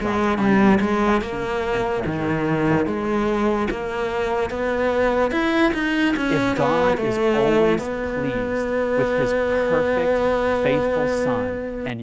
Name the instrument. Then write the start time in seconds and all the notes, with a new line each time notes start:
cello
0.00 G#3
0.37 G3
0.80 G#3
1.21 A#3
2.05 D#3
2.86 G#3
3.70 A#3
4.50 B3
5.31 E4
5.73 D#4
6.16 C#4
6.56 B3
6.97 A3
7.78 B3